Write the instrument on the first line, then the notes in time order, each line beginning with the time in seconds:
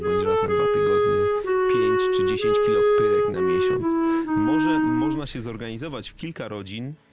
clarinet
0.00 G#4
0.23 A4
0.47 G#4
1.43 F#4
2.38 G#4
3.32 F#4
3.79 E4
4.24 D#4